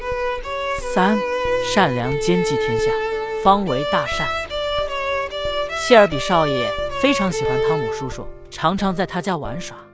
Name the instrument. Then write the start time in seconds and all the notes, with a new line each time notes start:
violin
0.00 B4
0.43 C#5
0.81 B4
2.02 A4
3.66 D5
4.05 E5
4.49 D5
4.88 C#5
5.30 D5
5.69 E5
6.10 D5
6.89 C#5
7.31 A4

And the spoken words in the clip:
三善良兼济天下，方为大善。谢尔比少爷非常喜欢汤姆叔叔，常常在他家玩耍，